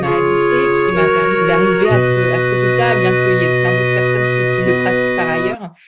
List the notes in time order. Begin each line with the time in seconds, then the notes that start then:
0.00 C#3 F4 G#4 C#5
0.93 F#3 F#4 A#4
1.84 B2 B4 D#5
4.63 B3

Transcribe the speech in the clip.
habité, qui m'a permis d'arriver à ce, à ce résultat, bien qu'il y ait plein d'autres personnes qui, le pratiquent par ailleurs.